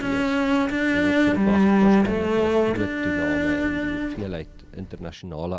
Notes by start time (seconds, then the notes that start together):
0.00 C#4
0.70 D4
1.35 G3
2.06 A3
2.76 D4